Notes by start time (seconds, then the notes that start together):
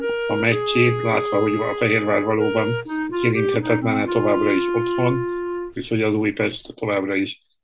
0.00 A#4
0.48 G#4
2.36 A#4
2.85 D#4
3.09 F4
3.33 G4
3.59 D#4
3.81 C4
4.05 F4